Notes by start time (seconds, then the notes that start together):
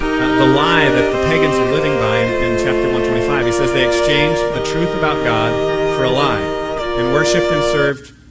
0.00 D#4 G4 A#4 D#5
0.55 D4
1.11 C4 C5
1.69 A#3
2.25 A3 F4
3.40 A#3 A#4 D5
4.49 D#3 G4 D#5
6.78 A#3 F4 D5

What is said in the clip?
uh, the lie that the pagans are living by in, in chapter 125. He says they exchanged the truth about God for a lie and worshiped and served